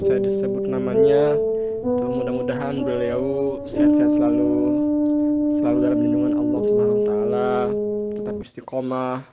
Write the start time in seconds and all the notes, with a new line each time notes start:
0.00 G3
0.91 A3
1.83 B3
2.77 C#4
3.75 D4
6.55 G#3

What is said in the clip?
saya disebut namanya itu mudah-mudahan beliau sehat-sehat selalu selalu dalam lindungan Allah Subhanahu wa taala tetap istiqomah